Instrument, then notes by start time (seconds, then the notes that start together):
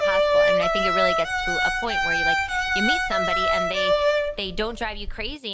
violin
0.00 D5
0.62 E5
1.24 F#5
1.88 G5
2.48 F#5
3.10 E5
3.74 D5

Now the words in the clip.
possible. I mean, I think it really gets to a point where you like you meet somebody and they they don't drive you crazy